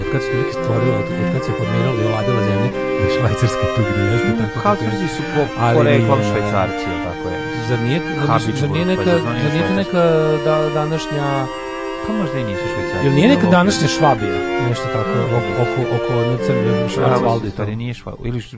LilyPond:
<<
  \new Staff \with { instrumentName = "violin" } { \time 4/4 \tempo 4 = 110 c''2. d''4~ | d''4 c''4 dis''4 f''4 | g''2. f''4~ | f''4 g''2. |
ais''4 gis''4 ais''2~ | ais''2. a''4~ | a''4 g''4 f''4 e''4 | f''4 d''4 c''8 d''8 ais'4 | }
  \new Staff \with { instrumentName = "violin" } { \time 4/4 g'4 c'4 c''2 | b'4 g'4 c''4. ais'8~ | ais'2 c''2 | ais'1 |
dis''2 d''2 | dis''8 cis''8 c''2.~ | c''4. ais'8 gis'8 ais'8 c''4~ | c''4 ais'4 a'4 g'4 | }
  \new Staff \with { instrumentName = "viola" } { \time 4/4 e'8 f'8 g'4 c'8 g'8 gis'8 f'8 | g'8 d'8 dis'4 g'4 f'4 | dis'1 | d'4 dis'2. |
fis'4 dis'4 f'2 | g'2. f'4~ | f'4 e'4 f'4 g'4 | f'2 d'2 | }
  \new Staff \with { instrumentName = "cello" } { \time 4/4 c8 d8 e4 f8 dis8 f8 d8 | g4 c4 c'4 d'4 | dis'4. d'8 c'8 ais8 gis4 | ais4 dis2. |
dis'4 b4 ais2 | dis'4 e'2 f'4 | f4 c'4 cis'4 c'8 ais8 | a4 ais4 fis4 g4 | }
>>